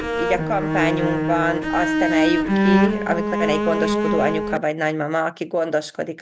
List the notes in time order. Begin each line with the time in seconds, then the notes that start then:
0.00 A#3
0.38 D#3
1.62 D#4
2.47 G3
2.89 G#3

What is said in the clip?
Így a kampányunkban azt emeljük ki, amikor van egy gondoskodó anyuka vagy nagymama, aki gondoskodik